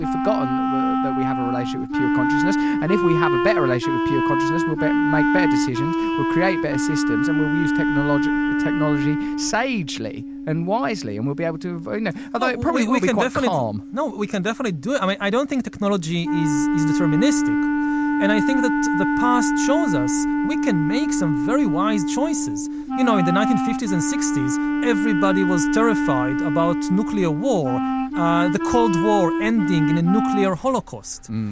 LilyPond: \new Staff \with { instrumentName = "clarinet" } { \time 4/4 \tempo 4 = 63 c'2 d'4 f'4 | e'4 d'4 e'4 d'4~ | d'2 cis'2~ | cis'1~ |
cis'4 d'2.~ | d'1 | c'4 d'2.~ | d'4 c'8 d'8 e'4 d'8 c'8 | }